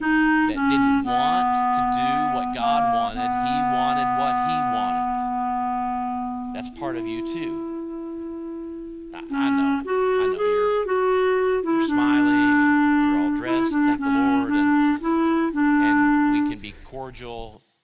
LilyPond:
\new Staff \with { instrumentName = "clarinet" } { \time 4/4 \tempo 4 = 116 dis'4 cis'4 b2~ | b4 ais4 b2~ | b1~ | b4 e'2.~ |
e'2 cis'4 fis'4 | gis'4 fis'4. e'8 d'4~ | d'2 e'8 d'8 cis'4 | d'4 e'4 d'2 | }